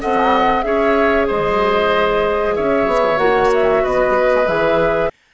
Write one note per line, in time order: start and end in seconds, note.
0.00 0.64 C4
0.00 0.62 A4
0.00 0.64 D#5
0.00 0.62 F#5
0.62 1.28 C#4
0.62 3.16 G#4
0.62 1.27 C#5
0.62 1.25 E5
1.27 2.57 G#3
1.27 2.55 C5
1.27 2.55 D#5
2.55 2.86 C#4
2.55 3.83 C#5
2.55 3.18 E5
2.86 3.18 B3
3.16 3.82 A#3
3.16 4.43 F#4
3.16 3.49 F#5
3.54 3.84 E5
3.83 4.47 B3
3.83 5.10 B4
3.83 4.47 D#5
4.47 5.10 E3
4.47 5.10 G#4
4.47 5.10 E5